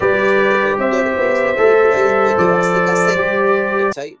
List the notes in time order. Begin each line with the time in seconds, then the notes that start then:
0.00 G3 G4 B4 D5
0.78 C4 C5 E5
1.17 B3
1.57 A3 A4
1.94 G3
2.37 F3 D5
3.14 G3 G4